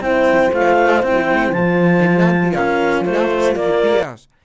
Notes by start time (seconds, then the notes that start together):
0.00 C4 E4 C5 G5
0.51 A3 F4 F5
1.02 C4 E4 G5
1.52 F3 F4 A5
2.53 C#4 A#4 F5
3.03 A3 C5
3.55 A#3 A#4 D5